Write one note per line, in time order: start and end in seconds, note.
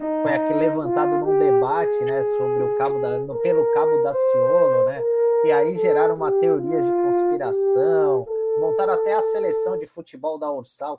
0.00 0.81 D#4
0.83 1.23 F4
1.23 1.64 G4
1.64 3.29 G#4
3.31 4.11 A#4
4.11 4.93 C5
4.96 5.75 A#4
5.75 6.16 A4
6.18 6.58 G4
6.58 7.40 F4
7.40 8.23 G4
8.26 9.87 A4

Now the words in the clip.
foi aqui levantado num debate né, sobre o cabo da, no, pelo cabo da Ciolo, né? E aí geraram uma teoria de conspiração, montaram até a seleção de futebol da Ursal,